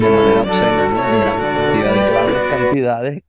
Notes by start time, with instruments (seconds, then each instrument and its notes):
0.00 cello A3 C#4, saxophone E4, violin A4
0.24 cello G3
0.43 cello F#3 D4, saxophone A4, violin D5
0.68 cello D3 F#4
0.93 cello A3 E4, violin C#5
1.03 cello F#4
1.14 cello E4
1.37 cello D3 F#4, violin D5
1.81 cello G3 G4, saxophone B4
2.08 cello A3
2.31 cello B3 F#4